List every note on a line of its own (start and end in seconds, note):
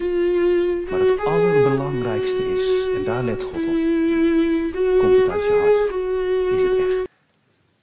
0.00 0.87 F4
0.88 1.17 F#4
1.18 1.77 G#4
1.77 3.53 F#4
3.54 4.72 E4
4.74 5.30 F#4
5.30 5.89 G#4
5.90 7.06 F#4